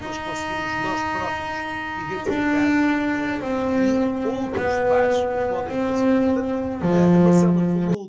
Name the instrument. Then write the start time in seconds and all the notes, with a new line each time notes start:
double bass
0.00 D#4
2.28 D4
3.41 C4
4.56 B3
5.68 C4
6.81 F3